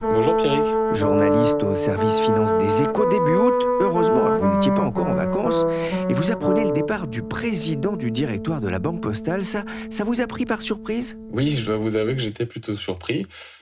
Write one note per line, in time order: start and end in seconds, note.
0.01 0.98 A3
0.98 1.95 D3
1.95 2.93 A3
2.95 3.93 B3
3.93 4.39 A3
4.39 4.89 G3
4.94 5.41 F#3
5.41 5.90 E3
5.90 6.39 F#3
6.39 6.88 D3
6.88 12.29 A3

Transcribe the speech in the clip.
Bonjour Pierrick. Journaliste au service finance des échos début août. Heureusement, alors vous n'étiez pas encore en vacances et vous apprenez le départ du président du directoire de la Banque Postale. Ça, ça vous a pris par surprise? Oui, je dois vous avouer que j'étais plutôt surpris.